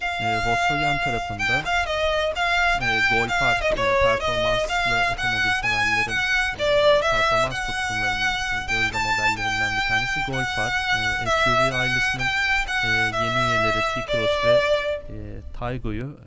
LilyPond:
\new Staff \with { instrumentName = "violin" } { \time 4/4 \tempo 4 = 128 f''2. g''8 f''8 | dis''4 f''4 g''4 f''8. dis''16 | cis''4 dis''4 f''4 fis''4 | gis''4 fis''4 d''4 e''4 |
fis''2~ fis''8 g''8 a''4 | g''2 fis''2 | e''4 fis''4 g''4 fis''4 | e''2 d''2 | }